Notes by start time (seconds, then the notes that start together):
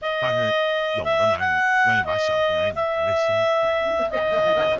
0.01 D#5
1.04 E5
1.39 F#5
2.04 D#5
2.75 E5
4.10 D#5